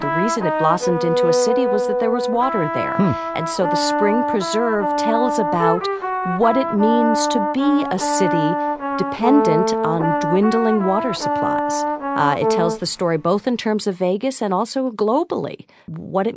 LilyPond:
\new Staff \with { instrumentName = "trombone" } { \time 4/4 \tempo 4 = 150 e'4 dis'4 b2~ | b2 e'2~ | e'4 d'2 e'4 | d'2 a'8 g'8 fis'4 |
e'4 d'2 cis'4 | d'2 cis'4 a4~ | a4 d'4 fis'4 e'4 | d'2 cis'4 a4 | }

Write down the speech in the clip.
The reason it blossomed into a city was that there was water there. Hmm. And so the Spring Preserve tells about what it means to be a city dependent on dwindling water supplies. Uh, it tells the story both in terms of Vegas and also globally, what it